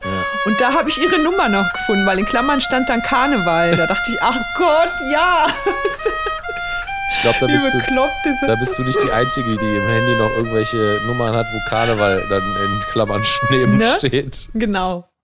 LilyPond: \new Staff \with { instrumentName = "oboe" } { \time 4/4 \tempo 4 = 138 cis''2 dis''4 f''4 | fis''4 dis''4 f''2~ | f''1~ | f''8. cis''4 dis''4 f''4 g''16~ |
g''1 | dis''2 c''2 | dis''2 f''4 fis''8 f''8 | dis''2 cis''2 | }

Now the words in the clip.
Ja. Und da habe ich ihre Nummer noch gefunden, weil in Klammern stand dann Karneval. Da dachte ich, ach Gott, ja. Ich glaube, da, bist du, da bist du nicht die Einzige, die im Handy noch irgendwelche Nummern hat, wo Karneval dann in Klammern neben ne? steht. Genau.